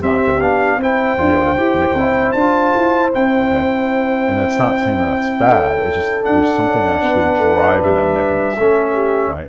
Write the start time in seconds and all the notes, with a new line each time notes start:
0.00 C4 G4 E5
0.40 B3 D4 F5
0.76 C4 E4 C5
0.82 G5
1.17 D4 F4
1.57 E4 G4
1.94 C4 E4
2.31 D4 F4 A5
2.75 E4
3.11 C4 E4 G5
5.47 C#4 A4
6.22 D4 F#5
6.63 C#4
7.01 B3 B4
7.37 A3
7.82 G3 E5
8.57 A3 C#4 A4
8.93 G4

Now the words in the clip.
not gonna be able to make a lot of money okay? And that's not saying that that's bad. It's just there's something actually driving that mechanism, right?